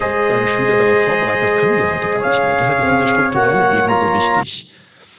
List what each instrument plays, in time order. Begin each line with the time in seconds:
0.00 tuba G#3, trombone G#4, horn C5, trumpet D#5
2.19 tuba C#4, horn C#5, trumpet F5
2.81 tuba C4
3.34 tuba A#3, trombone F#4, trumpet F#5
3.87 trombone F4, trumpet A#5